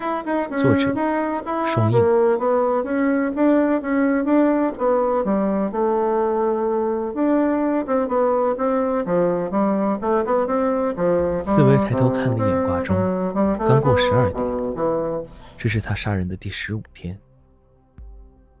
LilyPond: \new Staff \with { instrumentName = "bassoon" } { \time 4/4 \tempo 4 = 126 e'8 dis'8 cis'4 dis'4 e'4 | ais4 b4 cis'4 d'4 | cis'4 d'4 b4 g4 | a2. d'4~ |
d'8 c'8 b4 c'4 f4 | g4 a8 b8 c'4 f4 | g4 c4 c'4 fis4 | g8 a8 b4 b,4 e4 | }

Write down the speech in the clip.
作者。双应。思维抬头看了一眼挂钟，刚过十二点，这是他杀人的第十五天。